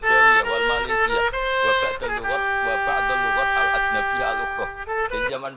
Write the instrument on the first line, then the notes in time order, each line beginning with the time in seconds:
oboe
0.02 A4
0.43 A#4
0.88 A4
1.08 A#4
1.32 C5
2.02 G#4 A#4
2.23 G4
4.86 A4
5.10 B4